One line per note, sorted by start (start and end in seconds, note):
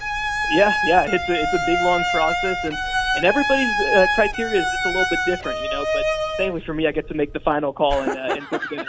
0.00 1.06 G#5
1.06 2.70 F5
2.71 3.24 F#5
3.24 4.33 G#5
4.33 5.42 F#5
5.43 6.53 D#5